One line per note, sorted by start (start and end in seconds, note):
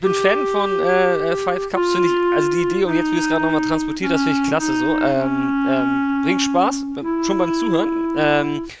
0.02 1.73 G4
1.73 2.83 F4
2.83 3.98 D#4
3.99 4.56 C#4
4.56 5.13 D#4
5.15 7.00 C#4
7.00 8.70 E4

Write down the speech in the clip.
bin Fan von äh, äh Five Cups, finde ich, also die Idee, um jetzt, wie du es gerade nochmal transportiert hast, finde ich klasse so. Ähm, ähm, bringt Spaß, schon beim Zuhören. Ähm,